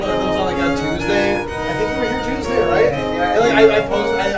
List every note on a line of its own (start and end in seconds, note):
0.00 0.51 C4
0.00 0.48 D#4
0.00 0.97 G#4
0.00 0.48 D#5
0.51 0.99 C#4
0.51 0.76 C#4
0.51 0.77 F5
0.76 0.99 D#4
0.76 0.99 F#5
0.97 1.47 D4
0.97 1.46 F4
0.97 2.89 A#4
0.97 1.47 G#5
1.46 2.42 D#4
1.46 2.43 D#4
1.46 2.43 F#5
2.42 2.90 A#3
2.42 2.90 F4
2.42 2.91 C#5
2.90 3.38 C4
2.90 3.39 D#4
2.90 3.85 G#4
2.90 3.39 D#5
3.39 4.32 C#4
3.39 3.88 C#4
3.39 3.87 F5
3.85 4.32 A#3
3.85 4.32 A#4
3.85 4.32 F#5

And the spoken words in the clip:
know. That was on like on Tuesday. I think you were here Tuesday, right? Yeah, yeah, And, like, I I, I posted. I,